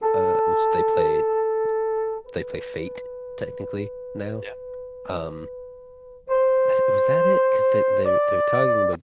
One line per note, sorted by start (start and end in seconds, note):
0.01 2.24 A4
2.24 6.27 B4
6.27 8.05 C5
8.05 8.94 D5